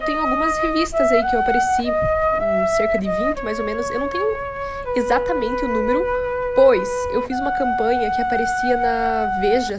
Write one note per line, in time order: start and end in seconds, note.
0.00 0.89 D#5
0.92 1.21 E5
1.21 1.82 F#5
1.83 2.39 D#5
2.39 3.00 E5
3.04 3.34 D#5
3.35 4.84 C#5
4.84 7.27 B4
7.28 9.70 F#5